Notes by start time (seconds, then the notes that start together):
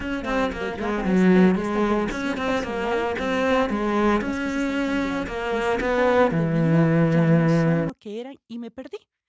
0.00 C#4
0.25 C4
0.52 A#3
0.79 G#3
1.04 F#3
1.55 G#3
2.11 C#4
2.37 C4
2.63 A#3
3.18 C4
3.69 G#3
4.21 C#4
5.26 A#3
5.80 B3
6.31 E3